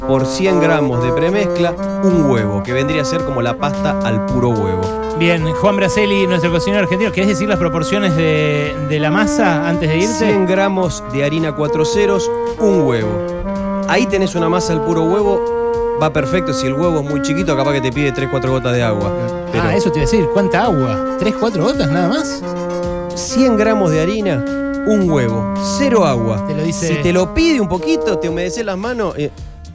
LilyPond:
\new Staff \with { instrumentName = "bassoon" } { \time 4/4 \tempo 4 = 67 c8 d8 e8 f8 g4 c'4 | g4 a4 b2 | c'2 d'4 dis'4 | gis4 ais4 dis8 f8 g4 |
a4 ais4 c'4 cis'8 dis'8 | f'4 f4 ais4 c'4 | cis'4 f4 c'4 cis'4 | g2 gis4 dis4 | }